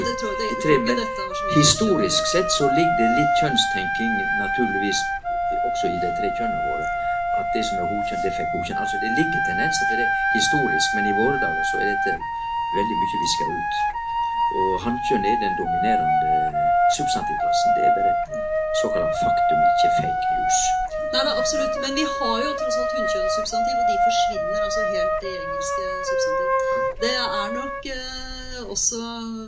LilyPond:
\new Staff \with { instrumentName = "flute" } { \time 4/4 \tempo 4 = 69 c''4. d''8 dis''4 f''4 | g''2 f''2~ | f''2 g''2~ | g''2 ais''4. gis''8 |
ais''4 gis''4 fis''4 f''8 fis''16 gis''16 | f''4 dis''4 f''4 fis''4 | dis''4 cis''4 dis''4 f''4 | dis''4 cis''4 c''4 cis''4 | }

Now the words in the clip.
i, det tror det- i jeg tre. Men historisk kjønn sett så ligger det litt kjønnstenking naturligvis også i de tre kjønnene våre. At det som er hokjønn, det fikk hokjønn. Altså det ligger tendenser til det historisk, men i våre dager så er dette veldig mye viska ut. Og hannkjønn er den dominerende substantivklassen. Det er bare et såkalt faktum, ikke fake news. Nei, da, absolutt. Men vi har jo tross alt hunnkjønnssubstantiv, og de forsvinner altså helt i engelske substantiv. Det er nok eh, også